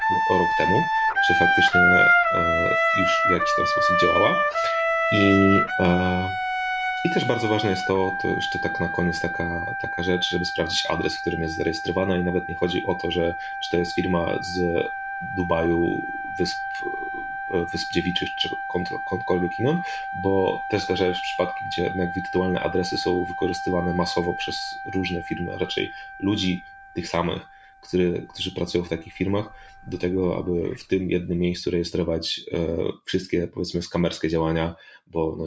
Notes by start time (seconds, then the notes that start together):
0.00 A5
1.14 G5
1.71 F5
2.24 E5
3.39 D5
4.53 E5
5.67 F#5
7.94 G5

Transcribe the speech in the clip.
rok temu, czy faktycznie już w jakiś tam sposób działała. I, e, I też bardzo ważne jest to, to jeszcze tak na koniec taka, taka rzecz, żeby sprawdzić adres, w którym jest zarejestrowana i nawet nie chodzi o to, że czy to jest firma z Dubaju, Wysp, e, Wysp Dziewiczych czy skądkolwiek inąd, bo też zdarzają się przypadki, gdzie jednak wirtualne adresy są wykorzystywane masowo przez różne firmy, a raczej ludzi tych samych, który, którzy pracują w takich firmach, do tego, aby w tym jednym miejscu rejestrować e, wszystkie, powiedzmy, skamerskie działania, bo no,